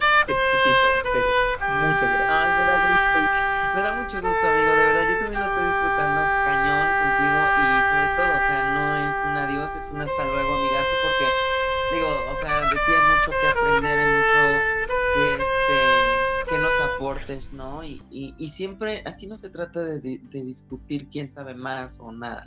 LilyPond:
\new Staff \with { instrumentName = "oboe" } { \time 4/4 \tempo 4 = 113 d''8 c''4. b'4 g'4~ | g'1 | a'2 g'2~ | g'1~ |
g'2. c''4~ | c''2.~ c''8 d''16 e''16 | d''4 c''8 ais'8 a'2 | b'4 c''2 b'4 | }